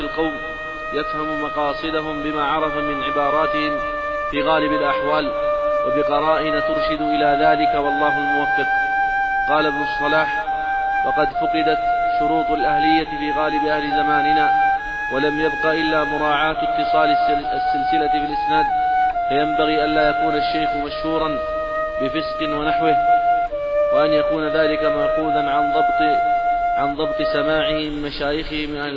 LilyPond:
\new Staff \with { instrumentName = "flute" } { \time 4/4 \tempo 4 = 69 dis''2. d''4~ | d''4 c''4 d''4 dis''4 | f''4 g''2 gis''4 | g''4 f''4. g''8 gis''4 |
g''4 gis''2 f''4 | fis''4 gis''8 fis''8 f''2 | dis''2 f''4 d''4 | dis''4 f''2 dis''4 | }